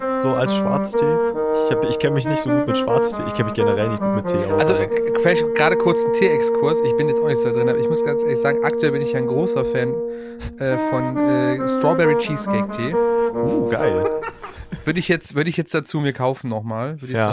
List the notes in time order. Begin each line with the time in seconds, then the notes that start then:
0.00 C4
0.44 G3
0.92 A#3
1.32 D#3
2.23 D#4
2.46 D4
2.66 C4
2.87 A#3
3.11 G#3
3.58 A#3
3.77 G#3
3.99 G3
4.23 F3
4.47 D#3
4.87 A#3
10.69 D#4
11.13 D4
11.57 C4
12.02 A#3
12.24 G#3
12.44 G3
12.67 G#3
12.91 A#3
13.32 A#2
13.77 D#3